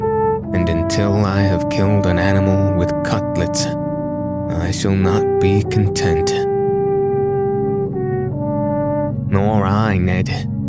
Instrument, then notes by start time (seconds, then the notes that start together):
horn
0.00 A4
0.43 E4
1.25 D4
5.00 G4
5.64 F#4
5.85 G4
7.92 F#4
8.31 D4